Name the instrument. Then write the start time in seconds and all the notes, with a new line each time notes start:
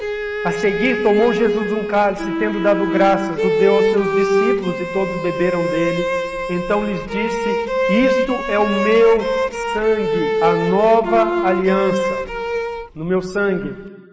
violin
0.00 G#4
2.18 E4
3.36 A4
3.97 G4
4.62 C5
7.07 A#4
7.67 C5
8.26 C#5
9.20 C5
9.51 A#4
9.83 A4
11.04 F4
11.64 C5
12.27 A#4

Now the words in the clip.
A seguir tomou Jesus um cálice, tendo dado graças, o deu aos seus discípulos e todos beberam dele. Então lhes disse, isto é o meu sangue, a nova aliança, no meu sangue,